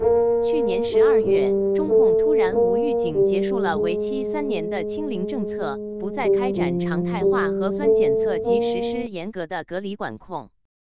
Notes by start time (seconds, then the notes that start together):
0.00 A#3
0.92 A3
1.25 G3
1.88 A3
2.52 A#3
3.13 G3
3.72 G#3
6.23 G3
6.56 F3
7.19 G3
7.81 A3
8.44 A#3